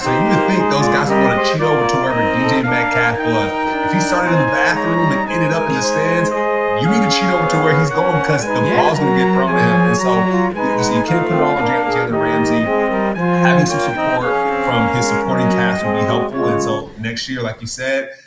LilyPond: <<
  \new Staff \with { instrumentName = "trumpet" } { \time 4/4 \tempo 4 = 114 c''4. d''8 dis''4 d''4 | dis''4 f''4 g''2 | gis''4 ais''4 gis''2 | dis''4 f''2 fis''4 |
gis''4 ais''4 gis''4 ais''4 | gis''8 fis''16 gis''16 f''2 dis''4~ | dis''4 gis''4 g''4 f''4~ | f''4 dis''2 cis''4 | }
  \new Staff \with { instrumentName = "saxophone" } { \time 4/4 g'4 gis'4 ais'8 c''8 ais'4~ | ais'8 a'8 ais'2. | c''4 cis''4 c''8 ais'8 c''4~ | c''4 cis''2. |
b'4 ais'4 cis''2 | b'4 f'4 ais'8 gis'8 g'4 | gis'8 ais'8 c''4 cis''8 dis''8 gis'4 | ais'2 gis'8 fis'8 f'4 | }
  \new Staff \with { instrumentName = "saxophone" } { \time 4/4 dis'4. f'8 g'4 f'4 | dis'4 d'4 dis'2~ | dis'1 | gis'2. cis'4 |
dis'8 f'8 fis'4 gis'4 fis'8 f'8 | dis'4. c'8 d'4 dis'4 | c'4 f'4. dis'8 cis'4~ | cis'2 c'4 gis4 | }
  \new Staff \with { instrumentName = "cello" } { \time 4/4 c'8 ais8 gis4 g8 gis8 ais4 | c'4 ais4 dis'4 d'4 | c'8 ais8 gis8 g8 gis2~ | gis4 cis'4 b4 ais4 |
gis4 fis4 f4 fis4 | gis4 a4 ais4 dis4 | gis8 g8 f4 ais8 c'8 cis'8 c'8 | ais8 gis8 fis4 gis4 cis4 | }
>>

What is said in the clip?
So you would think those guys would want to cheat over to wherever DJ Metcalf was. If he started in the bathroom and ended up in the stands, you need to cheat over to where he's going because the yeah. ball's going to get thrown to him. And so you, see, you can't put it all on Jalen Ramsey having some support from his supporting cast would be helpful. And so next year, like you said,